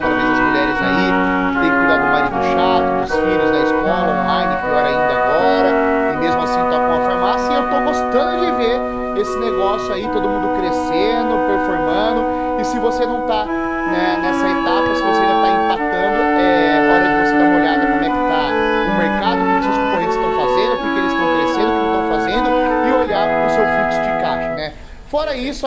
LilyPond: <<
  \new Staff \with { instrumentName = "flute" } { \time 4/4 \tempo 4 = 78 b'4 ais'4 gis'4 fis'4 | b'4 cis''4 dis''4 e''4 | dis''1~ | dis''4 fis''2.~ |
fis''4. gis''2 g''8~ | g''8 fis''2.~ fis''8 | gis''4 a''2 gis''4 | fis''2 e''2 | }
  \new Staff \with { instrumentName = "oboe" } { \time 4/4 fis'2 f'4 cis'4 | fis'1~ | fis'1 | b'1~ |
b'2~ b'8 cis''4.~ | cis''8 a'2. b'8~ | b'4 a'8 b'8 cis''2~ | cis''4 b'8 a'8 gis'2 | }
  \new Staff \with { instrumentName = "clarinet" } { \time 4/4 dis'4 cis'4. b8 ais4 | dis'4 ais4 b4 cis'4 | b1 | fis'4 dis'2.~ |
dis'4. e'2~ e'8~ | e'8 d'2.~ d'8~ | d'4 cis'4 fis'4 e'4~ | e'4 dis'4 b2 | }
  \new Staff \with { instrumentName = "bassoon" } { \time 4/4 b,4 fis4 cis4 fis,4 | dis4 fis4 b4 ais4 | b2 b,2~ | b,4 b2.~ |
b4. e'8 dis'8 cis'8 b8 a8~ | a8 d'4 d4 d'8 cis'8 b8 | a8 g8 fis8 gis8 a8 b8 cis'8 b8 | a4 b4 e2 | }
>>